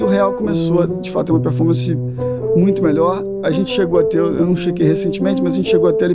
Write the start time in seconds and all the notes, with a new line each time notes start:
0.00 B3
0.44 E3
0.88 F#3
1.30 B2
2.18 B3
2.41 A3
2.61 G3
3.49 C4
3.68 B3
3.92 A3
4.13 G3
4.37 F3
4.79 G3
5.20 C4
5.65 A3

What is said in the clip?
o real começou a, de fato, ter uma performance muito melhor. A gente chegou a ter, eu não chequei recentemente, mas a gente chegou a ter ali